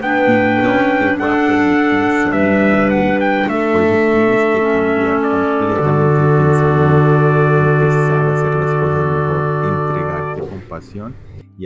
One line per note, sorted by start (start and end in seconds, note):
0.00 0.58 B3
0.00 4.60 D4
0.00 1.18 B4
0.00 1.17 G5
0.60 1.18 C#4
1.18 2.29 D4
1.18 2.33 A4
1.18 2.31 F#5
2.29 3.44 G3
2.29 3.48 B4
2.29 2.89 E5
2.90 3.19 F#5
3.20 3.48 G5
3.46 5.77 A3
3.46 10.41 A4
3.46 5.21 E5
4.60 5.75 C#4
5.22 10.41 D5
5.78 10.39 D3
5.78 10.40 F#4